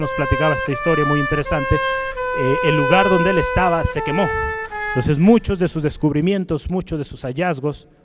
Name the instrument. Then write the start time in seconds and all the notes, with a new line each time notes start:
oboe
0.00 C5
0.69 D5
1.44 C5
2.15 B4
3.96 A4
4.70 G#4